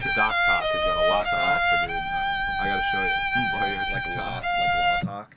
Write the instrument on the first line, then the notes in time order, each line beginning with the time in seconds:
violin
0.00 G5
0.29 F5
0.60 D#5
1.24 F5
1.87 G5
4.42 F5